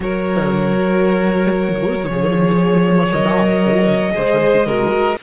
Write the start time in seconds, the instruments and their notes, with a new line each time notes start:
0.00 cello F#3, viola F#4, violin A#4 C#5
2.05 cello F3, viola G#4, violin C#5
3.10 cello F#3, viola A#4, violin D#5
4.11 cello G#3, viola G#4, violin C5
4.66 viola F#4, violin A#4